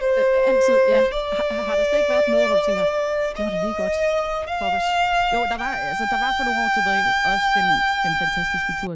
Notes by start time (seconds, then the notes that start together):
0.00 C5
1.11 D5
3.35 D#5
4.46 F5
5.58 G5